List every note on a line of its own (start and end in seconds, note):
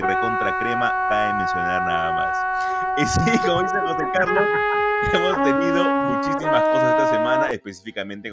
0.01 4.26 F#4
4.26 5.33 G#4
5.34 6.41 C#4
6.42 7.49 D#4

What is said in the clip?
recontra crema, cabe mencionar nada más. Y sí, como dice José Carlos, hemos tenido muchísimas cosas esta semana, específicamente